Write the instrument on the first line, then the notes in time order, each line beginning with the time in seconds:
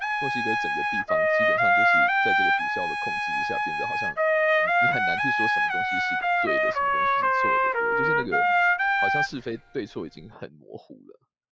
trumpet
0.00 G#5
1.08 D#5
1.57 F5
2.08 G5
2.58 G#5
4.16 D#5
4.66 F5
4.92 F#5
5.18 G#5
5.69 F#5
6.21 F5
6.46 D#5
6.74 C#5
7.22 C5
7.74 A#4
8.31 F5
8.78 G5